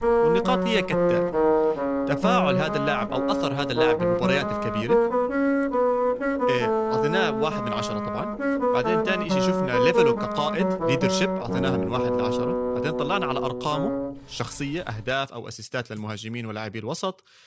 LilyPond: \new Staff \with { instrumentName = "bassoon" } { \time 4/4 \tempo 4 = 136 ais4 fis4 f4 dis4 | cis4 fis4 gis4 cis4~ | cis8 dis8 f8 fis8 gis4 ais8 b8 | cis'4 b4 cis'8 b8 a4~ |
a4 gis2 cis'8 b8 | a8 gis8 fis4 b8 ais8 gis4 | fis8 e8 fis4 fis,4 b,4~ | b,2. cis4 | }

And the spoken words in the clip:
والنقاط هي كالتالي تفاعل هذا اللاعب أو أثر هذا اللاعب بالمباريات الكبيرة آه، أعطيناه واحد من عشرة طبعا. بعدين تاني إشي شفنا level ه كقائد leadership أعطيناها من واحد لعشرة. بعدين طلعنا على أرقامه الشخصية أهداف أو assist ات للمهاجمين ولاعبي الوسط.